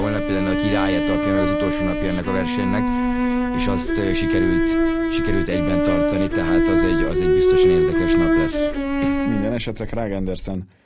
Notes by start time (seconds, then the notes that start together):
0.00 D4
2.24 B3
3.87 E4
5.49 D4
6.30 E4
7.11 F#4
7.91 E4
8.52 D4
8.73 C#4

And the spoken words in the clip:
holnapi lenne a király etapja, meg az utolsó napja ennek a versenynek, és azt sikerült, sikerült egyben tartani, tehát az egy, az egy biztosan érdekes nap lesz. Minden esetre Krag Andersen